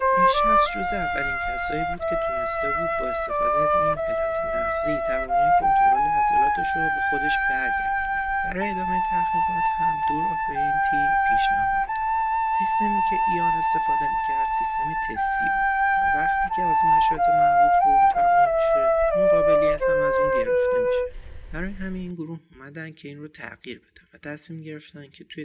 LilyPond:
\new Staff \with { instrumentName = "flute" } { \time 4/4 \tempo 4 = 91 c''8 d''8 f''2 e''4~ | e''4 d''4 e''2 | f''8 g''8 gis''4 g''2~ | g''4 a''2. |
g''2 a''2~ | a''2. g''4~ | g''4 a''4 f''4 g''8 f''8 | e''4 d''4 c''4 b'4 | }